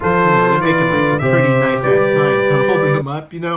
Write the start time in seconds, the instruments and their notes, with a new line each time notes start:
0.00 tuba F3, trombone F4, horn A4, trumpet C5
0.60 tuba E3, horn B4, trumpet D5
0.90 tuba D3
1.18 tuba C3, trombone G4, horn C5, trumpet E5
1.81 tuba G3, horn B4, trumpet D5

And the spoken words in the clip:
You know, they're making like some pretty nice ass signs. I'm holding them up, you know.